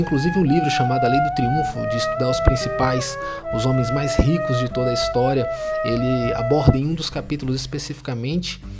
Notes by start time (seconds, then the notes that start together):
0.00 G#5
0.46 F#5
0.88 F5
1.29 F#5
1.73 D#5
2.15 E5
2.57 D#5
2.98 C#5
3.42 E5
4.25 D#5
4.71 E5
5.12 F#5
5.35 E5
5.56 D#5
5.97 E5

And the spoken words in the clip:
inclusive um livro chamado A Lei do Triunfo, de estudar os principais, os homens mais ricos de toda a história. Ele aborda em um dos capítulos especificamente